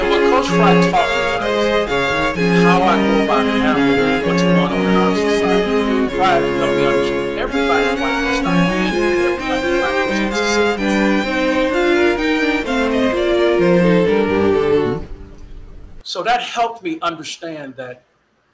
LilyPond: <<
  \new Staff \with { instrumentName = "violin" } { \time 4/4 \tempo 4 = 128 gis'4 cis''4 f''4 dis''4 | f''4 gis''4 dis''2 | f''4 cis''4 dis''2~ | dis''4 cis''2. |
f''4 fis''4 gis''2 | g''2 f''4 g''4~ | g''4 f''4 g''4 f''8 dis''8 | d''4 c''4 ais'4 a'4 | }
  \new Staff \with { instrumentName = "violin" } { \time 4/4 f'4 gis'4 cis''4 c''4 | cis''4 gis'4 ais'4 gis'4~ | gis'2 ais'4 gis'4~ | gis'8 fis'8 f'2. |
gis'4 ais'8 b'8 cis''4 c''4~ | c''2. b'4 | c''4. ais'4. c''4~ | c''8 ais'4 a'4 g'4 fis'8 | }
  \new Staff \with { instrumentName = "viola" } { \time 4/4 cis'2 gis'2~ | gis'4 cis'2 c'4 | cis'8 c'8 cis'2. | c'4 gis2. |
cis'2~ cis'8 dis'8 f'4 | dis'8 f'8 g'8 dis'8 gis'4 d'4 | dis'4 f'4 dis'8 d'8 c'4 | f'4. dis'8 d'2 | }
  \new Staff \with { instrumentName = "cello" } { \time 4/4 cis'4 f4 ais4 gis4 | cis8 dis8 f4 g4 gis4 | cis8 dis8 f4 fis4 gis8 fis8 | gis4 cis2. |
cis'8 c'8 ais4 f8 fis8 gis8 ais8 | c'8 cis'8 dis'8 g8 gis4 g4 | c'4 d'4 dis'4 a4 | ais4 f4 g8 g,8 d4 | }
>>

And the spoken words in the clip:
And what Coach Fry taught me, guys, how I go about handling what's going on in our society. Fry helped me understand everybody white was not my enemy, and everybody black wasn't necessarily my friend. Mm-hmm. So that helped me understand that